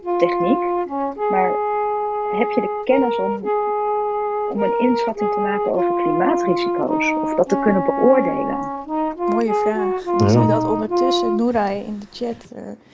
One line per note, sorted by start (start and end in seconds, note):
0.00 0.86 F4
0.86 1.14 C#4
1.16 2.86 G#4
2.86 3.41 A#4
3.41 4.54 G#4
4.54 5.11 A#4
5.14 5.71 G#4
5.71 6.84 F4
6.84 7.41 D#4
7.43 8.85 C#4
8.85 9.14 D#4
9.15 9.43 F4
9.45 9.72 G#4
9.72 10.01 F#4
10.02 10.30 F4
10.31 10.86 D#4
10.86 11.43 F4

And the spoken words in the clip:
techniek. Maar heb je de kennis om, om een inschatting te maken over klimaatrisico's? Of dat te kunnen beoordelen? Mooie vraag. En ik Ja. zie dat ondertussen Noerai in de chat eh